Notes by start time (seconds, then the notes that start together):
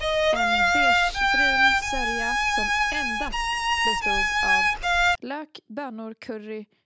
0.00 D#5
0.35 F5
1.13 G5
1.81 G#5
3.31 A#5
4.01 G#5
4.82 F5